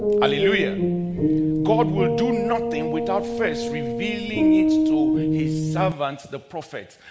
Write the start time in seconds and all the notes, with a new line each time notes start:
0.00 G#3
0.38 G3
0.77 F3
1.19 D#3
1.96 A#3
4.36 D#4
5.14 D#3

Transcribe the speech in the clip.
Hallelujah. God will do nothing without first revealing it to his servants, the prophets.